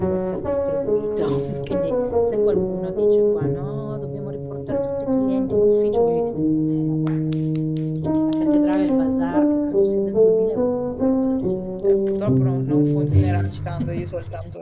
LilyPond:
\new Staff \with { instrumentName = "tuba" } { \time 4/4 \tempo 4 = 142 fis4 cis'4 gis4 cis4 | cis'8 b8 ais8 gis8 fis4 gis4 | cis2. cis'4 | c'4 gis4 ais4 dis4~ |
dis2. dis'4 | d'4 c'4 d'4 g4 | a4 b4 c'4 fis4 | g4 c4 d4 g,4 | }